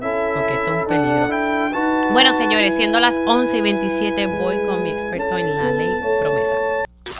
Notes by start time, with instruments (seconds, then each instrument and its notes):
0.00 tuba C#4, trombone E4, horn A4, trumpet E5
0.87 trombone D4, tuba D4, trumpet F#5
1.29 trombone E4, trumpet G5
1.72 tuba D#4, trombone F#4, horn B4, trumpet A5
2.58 tuba E4, trombone E4, trumpet G#5
4.31 tuba G#3
5.14 tuba C#4, horn A4, trumpet A5
5.61 tuba B3
6.01 tuba A3, horn C#5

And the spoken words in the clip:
Porque esto es un peligro. Bueno, señores, siendo las 11 y 27, voy con mi experto en la ley promesa.